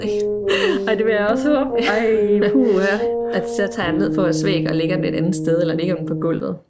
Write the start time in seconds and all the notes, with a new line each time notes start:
0.00 G#3
0.41 G3
1.27 C4
1.69 A#3
2.13 G#3
2.96 A#3
3.82 D#3